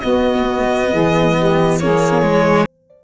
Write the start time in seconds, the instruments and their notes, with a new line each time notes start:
0.00 tuba B3, cello B3, saxophone F#4, violin D#5
0.90 tuba E3, saxophone G#4
1.37 saxophone G4
1.79 cello A#3, saxophone G#4, violin C#5
2.21 cello G#3